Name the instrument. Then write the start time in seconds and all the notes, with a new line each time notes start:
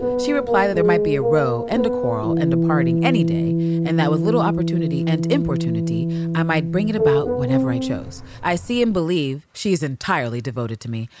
tuba
0.00 B3
0.46 A#3
0.73 G#3
1.21 A#3
1.74 B3
2.22 E3
6.97 A3
7.25 B3
7.47 C4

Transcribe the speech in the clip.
She replied that there might be a row and a quarrel and a parting any day, and that with little opportunity and importunity, I might bring it about whenever I chose. I see and believe she is entirely devoted to me.